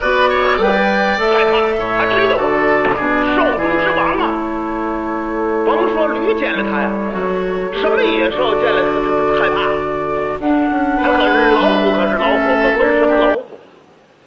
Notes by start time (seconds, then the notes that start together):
0.00 B3 F#4 B4 D5
0.29 C#5
0.56 G3 B4 D5 G5
1.17 A3 A4 E5
1.78 A2 C#5
2.10 G4
2.35 D3 F#4 A4 D5
2.96 B2 D4 G#4
3.26 F#4
3.55 E3 E4 G#4
4.16 A3 A4 C#5
6.54 G3
7.11 F#3 F#4
7.72 A3 G4
7.99 E4
8.29 D3 F#4 D5
10.39 D4 F#5
10.70 C#4
10.97 B3 B4
11.30 A3
11.59 G3 E5
12.18 A3 C#4 A4
12.73 A#3 D4
12.80 D5
13.07 G4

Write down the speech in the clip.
呵，害怕，他知道啊。兽中之王啊！甭说驴见了他呀，什么野兽见了他，他他害怕。他可是老虎，可是老虎，可分什么老虎？